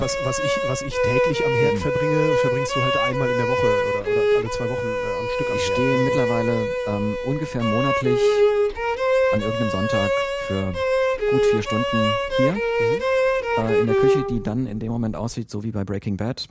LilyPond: \new Staff \with { instrumentName = "violin" } { \time 4/4 \tempo 4 = 134 cis''2 b'4 ais'4 | b'2 cis''4 b'4~ | b'4 gis'4 b'2~ | b'1~ |
b'4 cis''4 gis'4. ais'8 | c''4 cis''2. | c''4 gis'4 cis''4. c''8 | ais'4 c''4 ais'8 gis'8 g'4 | }